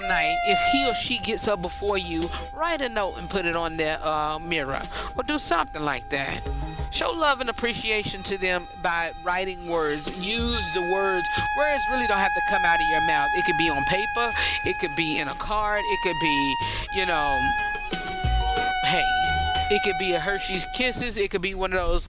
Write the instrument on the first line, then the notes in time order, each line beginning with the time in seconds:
violin
0.00 F5
1.03 G5
10.52 G#5
15.76 A#5
16.87 G#5
17.90 F#5